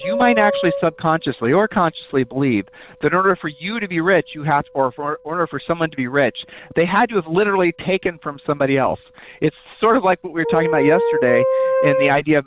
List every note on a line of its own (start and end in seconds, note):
0.00 0.85 C#5
0.85 10.41 B4
10.41 11.25 A#4
11.25 12.12 C5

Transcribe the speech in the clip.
you might actually subconsciously or consciously believe that in order for you to be rich, you have, or for, in order for someone to be rich, they had to have literally taken from somebody else. It's sort of like what we were talking about yesterday in the idea